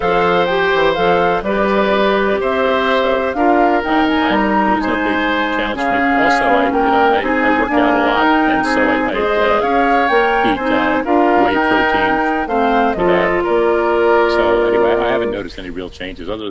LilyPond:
<<
  \new Staff \with { instrumentName = "flute" } { \time 4/4 \tempo 4 = 125 f''4 g''4 f''4 d''4~ | d''4 e''2 f''4 | g''8 gis''8 ais''4 gis''2 | f''2 g''4 gis''4~ |
gis''4 g''4 gis''4 dis''4 | f''4 g''4 gis''4 f''4 | g''2 f''4 dis''4 | d''1 | }
  \new Staff \with { instrumentName = "oboe" } { \time 4/4 c''2. b'4~ | b'4 c''2 ais'4~ | ais'2 c''2 | gis'2 ais'4 gis'4 |
ais'2 gis'4 c''4 | cis''2 c''4 ais'4~ | ais'2 c''4 a'4 | ais'1 | }
  \new Staff \with { instrumentName = "clarinet" } { \time 4/4 a'4 g'4 a'4 g'4~ | g'2. f'4 | dis'1 | cis'2. dis'4 |
ais4 dis'2 gis'4~ | gis'4 ais'4 dis'4 f'4 | dis'2 c'4 f'4~ | f'1 | }
  \new Staff \with { instrumentName = "bassoon" } { \time 4/4 f4. e8 f4 g4~ | g4 c'2 d'4 | dis'4 g4 gis2 | cis4 cis'8 b8 ais4 c'4 |
d'4 dis'4 c'4 gis4 | cis'4 ais4 c'4 d'4 | dis'2 a4 f4 | ais1 | }
>>